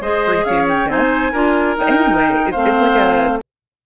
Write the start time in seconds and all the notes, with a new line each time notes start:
0.00 G#3 G#4 C5 D#5
0.44 C#4 C#5 F5
0.68 G5
0.87 C4 D#4 C5 G#5
1.32 D4 F4 A#4
1.76 D#4 G5
2.51 A3 C4 C5 F5